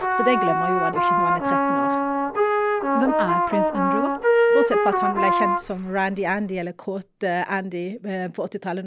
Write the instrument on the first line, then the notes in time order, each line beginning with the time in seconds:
trombone
0.00 F#4
0.95 F4
1.39 C#4
2.35 G#4
2.81 C#4
3.06 D#4
3.27 F4
3.51 D#4
3.73 C#4
4.23 A#4
4.70 G#4
4.91 F#4
5.15 F4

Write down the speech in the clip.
Så det glemmer jo han jo ikke når han er 13 år. Hvem er prins Andrew, da? Bortsett fra at han ble kjent som Randy Andy, eller Kåte Andy, eh, på 80-tallet,